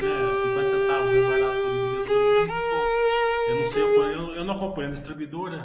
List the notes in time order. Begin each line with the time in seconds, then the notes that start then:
0.00 G4
2.07 G#4
2.48 A#4
3.73 G#4